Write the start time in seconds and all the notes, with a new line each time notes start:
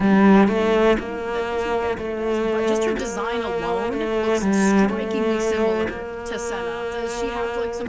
0.00 G3
0.48 A3
0.99 A#3
1.98 A3
2.99 A#3
3.92 A3
4.41 G3
4.89 A3
5.89 A#3